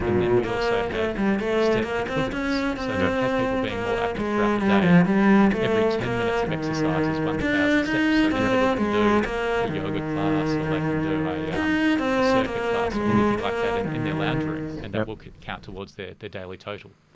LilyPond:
\new Staff \with { instrumentName = "cello" } { \time 4/4 \tempo 4 = 130 ais,4 ais4 a8 g8 a4 | ais8 c'8 cis'4 c'2 | ais4 gis4 g8 f8 g4 | a4 ais4 dis2 |
d'4 dis'4 c'4 gis4 | ais4 dis2.~ | dis4 dis'4 c'4 ais4 | gis4 ais4 dis2 | }